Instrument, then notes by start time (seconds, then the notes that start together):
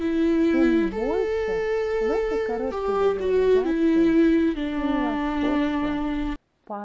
viola
0.00 E4
0.91 A4
2.71 G4
3.19 F#4
3.64 E4
4.55 D4